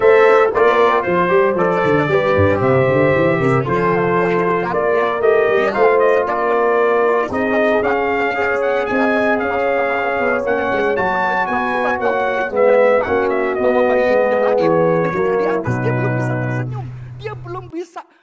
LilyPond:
<<
  \new Staff \with { instrumentName = "trumpet" } { \time 4/4 \tempo 4 = 115 e''4 d''4 c''4 d''4~ | d''4 e''2 c''4~ | c''4 d''4 dis''4 f''8 dis''8 | d''2 dis''4 f''4~ |
f''8 fis''8 gis''4 f''2 | fis''4 a''4 gis''4 fis''4 | e''4 fis''8 e''8 dis''2 | cis''2 b'2 | }
  \new Staff \with { instrumentName = "horn" } { \time 4/4 c''4 ais'4 c''2 | b'4 c''4. ais'8 a'4~ | a'4 ais'2 c''4 | ais'2 gis'2 |
cis''4 dis''4 cis''2~ | cis''2 b'4 cis''4 | b'4 fis'2 gis'4~ | gis'4 fis'8 e'8 dis'2 | }
  \new Staff \with { instrumentName = "trombone" } { \time 4/4 a'4 f'4. g'8 a'4 | g'2. f'4~ | f'2 g'4 f'4~ | f'2 dis'4 cis'4 |
gis'1 | cis'4 fis'2. | b4 cis'4 b2~ | b4 ais4 fis2 | }
  \new Staff \with { instrumentName = "tuba" } { \time 4/4 a4 ais4 f8 g8 f8 d8 | g8 g,8 c8 d8 e8 c8 f4~ | f4 ais4 a8 g8 a4 | ais2 c'4 cis'4~ |
cis'4 c'4 cis'4. b8 | ais8 gis8 fis4 b4 ais4 | gis4 ais4 b4 gis4 | e4 fis4 b,2 | }
>>